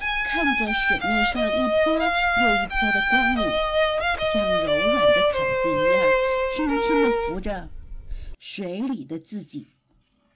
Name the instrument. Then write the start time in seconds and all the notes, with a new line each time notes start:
violin
0.00 G#5
0.66 G5
1.00 F5
1.35 D#5
1.99 F5
2.69 G5
3.35 D#5
4.00 F5
4.18 D#5
4.67 D5
5.32 C5
6.68 A#4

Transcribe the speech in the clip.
看着水面上一波又一波的光影，像柔软的毯子一样，轻轻地拂着水里的自己。